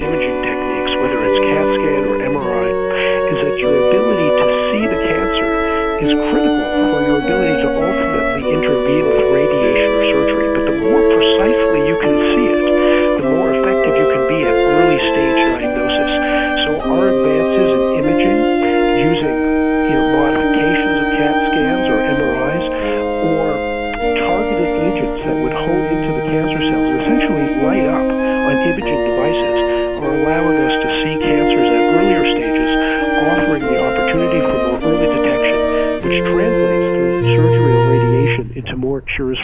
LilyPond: <<
  \new Staff \with { instrumentName = "violin" } { \time 4/4 \tempo 4 = 50 b'2 cis''4 d''4 | e''4 fis''4. e''8 d''4~ | d''4 cis''4 d''4 e''4 | f''8 a''8 g''4 dis''4 f''4 |
g''2. f''4~ | f''4 g''2~ g''8 gis''8 | ais''4 g''4 f''4 g''4 | f''8 dis''8 d''4 c''4 ais'4 | }
  \new Staff \with { instrumentName = "horn" } { \time 4/4 fis'4 b'4 ais'4 b'4 | a'4. b'8 cis''4 b'4~ | b'4 a'4. b'8 c''4~ | c''4 d''4 c''4. ais'8~ |
ais'2 c''2 | ais'2. c''4 | d''4 ais'2. | c''4 ais'4 a'4 ais'4 | }
  \new Staff \with { instrumentName = "viola" } { \time 4/4 d'2 fis'2 | e'4 d'4 cis'4 fis'4 | e'2 f'4 g'4 | f'8 e'8 d'4 g'4 f'4 |
dis'1 | d'4 dis'2. | f'4 dis'4 f'4 dis'8 d'8 | c'4 d'8 dis'8 f'2 | }
  \new Staff \with { instrumentName = "tuba" } { \time 4/4 b4 g4 fis4 b4 | cis'4 d'4 ais4 b8 a8 | gis4 a4 d'4 c'8 ais8 | a4 b4 c'4 d'4 |
dis'4 d'4 c'8 ais8 gis4 | ais4 dis4 dis'8 d'8 c'4 | ais4 dis'4 d'4 dis'4 | a4 ais4 f4 ais,4 | }
>>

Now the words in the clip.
imaging techniques, whether it's CAT scan or MRI, is that your ability to see the cancer is critical for your ability to ultimately intervene with radiation or surgery. But the more precisely you can see it, the more effective you can be at early stage diagnosis. So our advances in imaging using you know modifications of CAT scans or MRIs or targeted agents that would hone into the cancer cells and essentially light up on imaging devices are allowing us to see cancers at earlier stages, offering the opportunity for more early detection, which translates through surgery or radiation into more cures